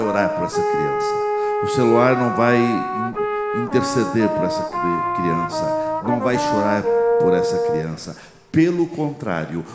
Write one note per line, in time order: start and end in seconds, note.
0.00 0.52 D#4
0.52 2.08 G#4
2.08 3.13 F#4
3.15 3.67 G#4
3.70 4.18 C#4
4.18 4.71 D#4
4.72 5.50 F4
5.50 6.03 D#4
6.07 6.18 D4
6.18 6.31 C4
6.32 6.81 D4
6.81 7.86 A#3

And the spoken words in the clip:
orar por essa criança, o celular não vai interceder por essa criança, não vai chorar por essa criança. Pelo contrário,